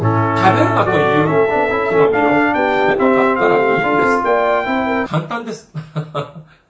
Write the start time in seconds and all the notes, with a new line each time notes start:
0.00 A2 C#4 E4 A4
0.84 F#3 F#4 A4 D5
1.26 A3 C#4 E5
1.49 B3 D4
1.70 C#4 E4
1.90 A3 C#4
2.12 D4 F5
2.54 B3 G4 G5
2.97 C4 E5
3.35 A3 F4 F5
3.58 G4
3.81 D4 F4 A4
4.00 C4
4.24 A#3 D5 G5
4.64 C4 E4 C5
4.86 A#4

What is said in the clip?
食べるなという木の実を食べなかったらいいんです。簡単です。